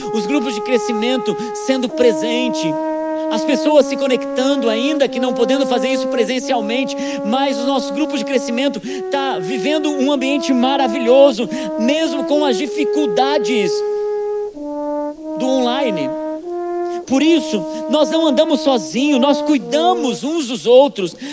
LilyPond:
\new Staff \with { instrumentName = "horn" } { \time 4/4 \tempo 4 = 95 gis'2. dis'4~ | dis'2 cis'2 | c'2 cis'2~ | cis'2 fis'2 |
e'2 dis'4 e'8 fis'8 | gis'2. d'4 | dis'2 f'4 dis'4~ | dis'2 d'4 ais4 | }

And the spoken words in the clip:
os grupos de crescimento sendo presente as pessoas se conectando ainda que não podendo fazer isso presencialmente, mas o nosso grupo de crescimento está vivendo um ambiente maravilhoso, mesmo com as dificuldades do online. Por isso, nós não andamos sozinhos, nós cuidamos uns dos outros.